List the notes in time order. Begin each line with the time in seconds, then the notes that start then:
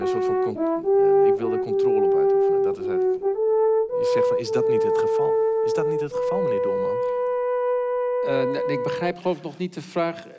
0.00 F#4
0.55 E4
0.83 G4
1.41 F#4
1.66 G4
2.79 F#4
3.21 G4
3.35 A4
3.89 B4
4.44 A4
6.10 B4